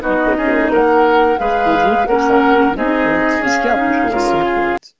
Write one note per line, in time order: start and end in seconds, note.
0.00 0.35 B3
0.00 1.36 D#4
0.00 0.36 F#4
0.00 0.70 D#5
0.37 0.68 C#4
0.37 0.71 G#4
0.68 1.37 A#3
0.68 1.39 A#4
0.68 1.38 F#5
1.38 2.06 G#3
1.38 2.06 G#4
1.38 2.08 B4
1.38 2.06 F5
2.06 2.74 A#3
2.06 2.75 C#4
2.06 2.76 A#4
2.06 2.74 F#5
2.75 3.39 C4
2.75 3.43 D#4
2.75 4.11 G#4
2.75 3.44 D#5
3.39 4.07 C#4
3.39 3.76 C#4
3.39 4.78 F5
3.76 4.10 D#4
4.07 4.75 C#3
4.07 4.78 F4
4.07 4.44 A#4
4.44 4.78 G#4